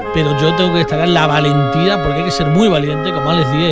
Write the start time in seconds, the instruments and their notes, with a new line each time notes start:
0.00 bassoon G#3, clarinet G#4, oboe C5, flute G#5
0.87 bassoon C#4, oboe C#5, flute F5
2.84 bassoon C4, oboe D#5, flute G#5